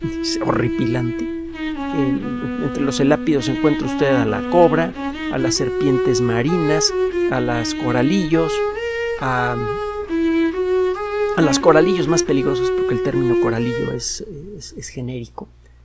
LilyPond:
\new Staff \with { instrumentName = "viola" } { \time 4/4 \tempo 4 = 137 e'2.~ e'8 dis'8 | cis'4 b2~ b8. dis'16~ | dis'8. cis'4 b4. cis'8 dis'16~ | dis'16 e'8 fis'2 gis'4 fis'16~ |
fis'16 f'8 dis'2~ dis'16 gis'4 | ais'4 gis'2 e'4 | fis'4 gis'4 cis'8 fis'4 f'8 | fis'2 f'4 ais'4 | }